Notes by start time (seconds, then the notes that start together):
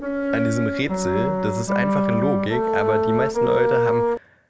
0.00 C#4
0.88 F#3
1.67 G3
2.48 A3
3.33 A#3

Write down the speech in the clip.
an diesem Rätsel. Das ist einfache Logik, aber die meisten Leute haben